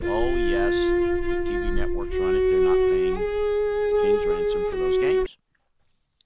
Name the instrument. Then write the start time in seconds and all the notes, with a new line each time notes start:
viola
0.01 F4
2.11 F#4
3.15 G#4
4.72 F#4